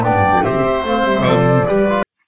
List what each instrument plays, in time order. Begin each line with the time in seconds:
0.00 double bass B3, trombone D4, oboe D5, flute G5
0.43 double bass C4, trombone G4, oboe C5, flute E5
0.84 double bass A3, trombone C4, flute F5
1.03 double bass G3, flute E5
1.25 double bass F3, trombone A4, flute D5
1.66 double bass G3, trombone G4, oboe B4
1.89 trombone F4